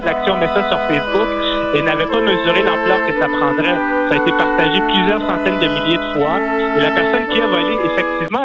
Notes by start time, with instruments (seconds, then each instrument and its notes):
0.00 bassoon G#3, clarinet B3, oboe B4, flute E5
1.06 clarinet E4, flute D5
2.08 bassoon A3, oboe A4, flute C5
3.10 bassoon B3, clarinet D4, flute B4
3.65 oboe G4
4.11 oboe F#4, flute A4
4.72 bassoon A3
5.16 bassoon G#3, oboe B4, flute E5
6.19 bassoon A3, oboe A4
6.25 clarinet C#4
7.24 bassoon B3, clarinet D4, flute D5
7.77 clarinet E4, oboe G#4